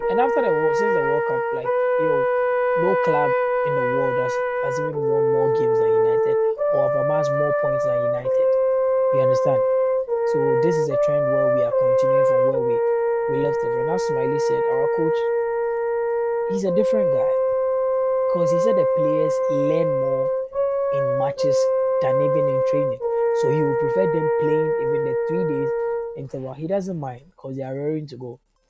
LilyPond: \new Staff \with { instrumentName = "horn" } { \time 4/4 \tempo 4 = 73 ais'2 b'2~ | b'2 a'2 | d''2 c''2~ | c''16 ais'4 d''4 c''4 ais'8.~ |
ais'1~ | ais'16 c''2.~ c''8.~ | c''4 cis''4 c''2 | ais'1 | }